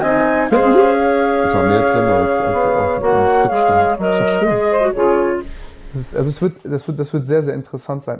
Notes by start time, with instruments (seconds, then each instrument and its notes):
0.00 bassoon C4, clarinet D#4, saxophone D#5, flute G#5
0.49 bassoon G#3, clarinet G#4, saxophone C5, flute F5
0.74 bassoon C#4
0.98 saxophone C#5
2.07 bassoon C#3
2.52 bassoon B3
3.00 bassoon A#3, clarinet F#4, flute F#5
3.47 bassoon G#3, clarinet G#4, flute F5
3.98 bassoon F#3, clarinet A#4, flute D#5
4.44 bassoon G#3, clarinet G#4
4.70 saxophone C5
4.80 clarinet F#4
4.91 bassoon C#3, clarinet F4, saxophone G#4, flute C#5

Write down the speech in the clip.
Finden Sie? Es war mehr drin, als, als auf dem Skript stand. Das ist doch schön. Das ist, also es wird, das, wird, das wird sehr, sehr interessant sein.